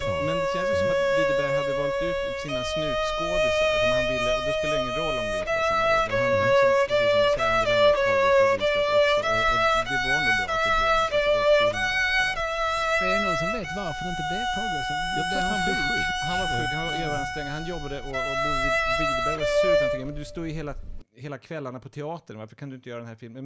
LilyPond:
\new Staff \with { instrumentName = "violin" } { \time 4/4 \tempo 4 = 96 cis''1 | dis''1~ | dis''8. e''4 cis''4~ cis''16 d''8. e''16~ | e''16 d''8 cis''4 d''4 e''4 fis''16~ |
fis''8. e''4 d''4 fis''4 e''16~ | e''4.~ e''16 fis''2~ fis''16~ | fis''1~ | fis''4 e''2 d''4 | }